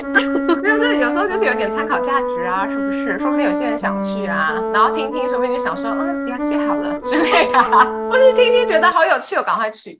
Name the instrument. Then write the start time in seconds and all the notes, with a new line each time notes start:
bassoon
0.00 C#4
0.64 D4
1.28 A3
1.89 B3
2.55 C#4
3.17 D4
3.81 G3
4.46 A3
5.09 B3
5.71 C#4
6.37 D4
7.01 B3
7.64 A3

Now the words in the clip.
没有，这有时候就是有点参考价值啊，是不是？说不定有些人想去啊，然后听听，说不定就想说，嗯，不要去好了之类的。或是听听觉得好有趣，我赶快去。